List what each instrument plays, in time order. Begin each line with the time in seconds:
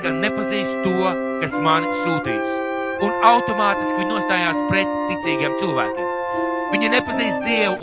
0.00 tuba C4, trombone G4, horn C5, trumpet E5
1.50 tuba D4, trombone F4, horn B4, trumpet F5
2.23 tuba E4, trombone G4, horn C5, trumpet G5
2.97 trombone F4, tuba F4, trumpet A5
3.73 tuba D#4
4.46 tuba D4, horn D5, trumpet A#5
5.22 tuba E4, trombone G4, horn C5
5.94 trombone F4, tuba F4, trumpet A5
6.33 tuba E4
6.67 tuba D4, horn D5
7.05 tuba C4, trombone D#4, horn E5
7.23 horn D5
7.40 tuba A#3, trombone D4, trumpet G5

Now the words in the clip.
ka nepazīst to, kas mani sūtīs un automātiski viņi nostājās pret ticīgiem cilvēkiem. Viņi nepazīst Dievu